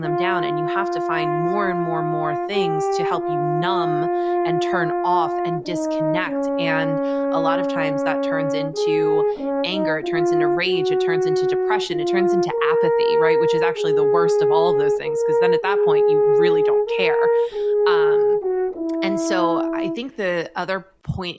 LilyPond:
\new Staff \with { instrumentName = "horn" } { \time 4/4 \tempo 4 = 96 f'1 | g'4 f'2.~ | f'4 dis'4 cis'2~ | cis'2 gis'4 cis'8 dis'8 |
f'4 fis'2 f'4 | ais'2 gis'2 | ais'4 gis'2 ais'4 | gis'4. fis'8 e'2 | }